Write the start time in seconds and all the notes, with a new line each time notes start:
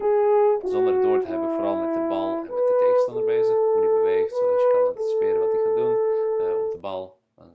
0.00 G#4
0.63 F#4
1.24 E4
2.48 B4
3.12 A4
4.31 B4
4.96 A4